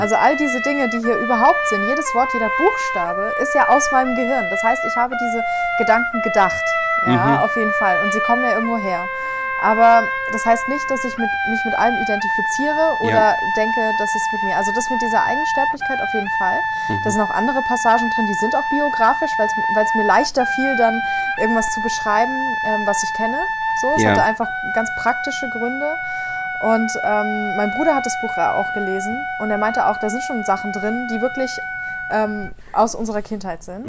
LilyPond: \new Staff \with { instrumentName = "trumpet" } { \time 4/4 \tempo 4 = 59 e''4 d''4 c''4 d''4 | e''4 f''4 e''4 d''4~ | d''8 c''2~ c''8 g''4 | a''2.~ a''8 g''8 |
a''1 | g''4 a''2. | fis''1~ | fis''1 | }